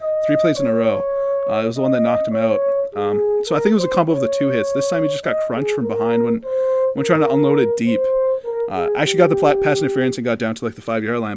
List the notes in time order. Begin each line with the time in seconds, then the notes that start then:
0.00 D#5
0.55 C#5
1.75 D#5
2.31 C#5
2.92 G#4
3.46 A#4
3.77 C5
4.07 C#5
5.23 D#5
5.53 G#4
5.81 A#4
6.42 C5
6.96 A#4
7.85 C5
8.43 A#4
8.73 G#4
9.03 G4